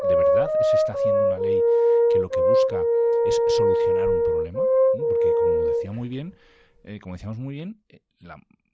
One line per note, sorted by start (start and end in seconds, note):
0.00 0.45 C#5
0.45 0.90 D#5
0.91 1.36 C#5
1.37 2.27 A#4
2.30 2.70 C5
2.70 4.50 A#4
4.54 4.98 C5
4.98 5.88 A#4